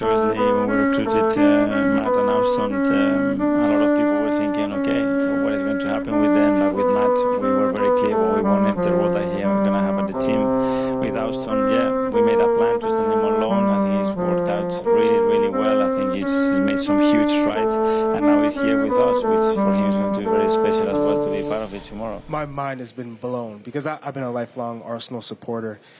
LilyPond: \new Staff \with { instrumentName = "bassoon" } { \time 4/4 \tempo 4 = 89 a8 b8 cis'8 a8 d'8 cis'8 b4 | cis'4 d'2 cis'4~ | cis'4 d'4 b4 c'8 b8 | a8 g8 f4 g4 c4~ |
c4 c'4 ais4 a4 | g4 f4 ais4 c'4 | cis'4 d'4 a4 d'8 cis'8 | b8 a8 g4 a4 d4 | }